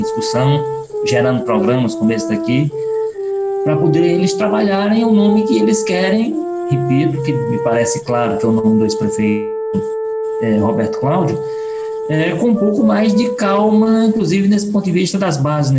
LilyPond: \new Staff \with { instrumentName = "horn" } { \time 4/4 \tempo 4 = 134 a'2 gis'4 fis'4 | e'2 a'4 g'4~ | g'2. a'4~ | a'2 f'2 |
ais'2 a'2~ | a'1~ | a'1 | d''8 cis''8 b'4 a'2 | }